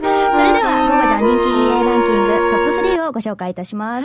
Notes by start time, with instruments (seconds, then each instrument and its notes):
0.00 bassoon D#4, clarinet G4, oboe A#4, flute G5
0.29 bassoon D4, clarinet F4
0.59 bassoon C4, clarinet D#4, oboe D#5, flute A5
0.90 oboe D5
1.17 bassoon A#3, clarinet F4, oboe D#5, flute B5
1.37 flute C6
1.50 bassoon A3, flute A#5
1.77 bassoon A#3, oboe C#5